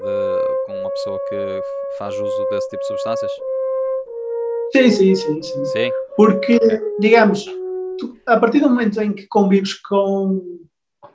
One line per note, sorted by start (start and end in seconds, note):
0.00 0.67 C5
0.67 2.02 C#5
2.03 2.69 C5
2.69 3.36 C#5
3.38 4.05 C5
4.06 4.73 A#4
4.74 5.06 G#4
5.06 5.39 A#4
5.40 6.07 C5
6.09 6.76 C#5
6.76 7.43 G#4
7.43 8.10 F#4